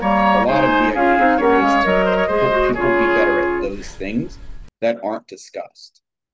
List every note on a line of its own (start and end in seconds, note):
0.00 0.46 G3
0.00 0.46 A#3
0.00 0.46 C#5
0.00 0.46 A#5
0.46 0.92 G#3
0.46 0.94 D#4
0.46 0.92 C5
0.46 0.93 G#5
0.93 1.18 C#4
0.93 1.18 F4
0.93 1.37 G#4
0.93 1.40 F5
1.18 1.39 C4
1.18 1.39 D#4
1.37 1.61 A#3
1.37 1.83 C#4
1.37 2.05 C#5
1.37 1.61 F#5
1.61 1.84 G#3
1.61 1.84 F5
1.83 2.29 F#3
1.83 2.29 A#4
1.83 2.74 D#5
2.05 2.16 C5
2.16 2.27 C#5
2.27 2.74 G#3
2.27 2.51 G#4
2.27 2.73 C5
2.51 2.74 F#4
2.73 3.69 C#3
2.73 3.68 F4
2.73 3.65 G#4
2.73 3.66 C#5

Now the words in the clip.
a lot of the idea here is to help people be better at those things that aren't discussed.